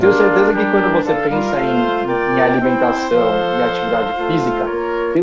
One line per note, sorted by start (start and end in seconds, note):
0.00 0.53 A#3
0.00 1.29 D4
0.00 0.52 F4
0.00 0.52 D5
0.52 1.03 G3
0.52 1.04 G4
0.52 1.05 A#4
1.03 1.29 D3
1.03 1.29 A4
1.03 2.07 F5
1.29 1.55 G3
1.29 2.60 F4
1.29 1.55 A#4
1.55 2.05 A3
1.55 2.07 C5
2.05 2.57 A#3
2.05 2.59 D5
2.05 3.10 G5
2.59 3.11 C4
2.59 3.11 E4
2.59 4.65 C5
3.12 4.15 F3
3.12 4.15 A4
3.12 4.65 F5
4.15 4.69 A3
4.15 5.17 F4
4.65 5.17 A#3
4.65 5.16 A#4
4.65 5.17 C#5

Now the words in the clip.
tenho certeza que quando você pensa em, em alimentação e atividade física, tem